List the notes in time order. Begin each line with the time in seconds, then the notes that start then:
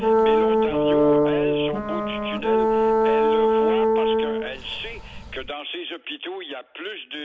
0.00 A3
0.68 D3
1.72 G#3
2.41 A3